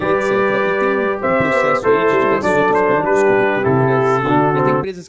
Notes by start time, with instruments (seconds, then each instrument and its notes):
0.00 tuba G3, trombone G4, horn B4, trumpet D5
1.20 tuba C4, horn C5, trumpet E5
1.51 tuba B3
1.82 tuba A3, horn E4, trombone A4, trumpet C5
2.11 tuba G3
2.41 tuba F#3, trombone D4, horn A4, trumpet D5
2.73 trumpet C5
3.01 tuba G3, horn G4, trumpet B4
3.62 tuba C3, trombone E4, trumpet A4
4.22 tuba D3, horn F#4
4.28 trombone D4
4.54 trombone C4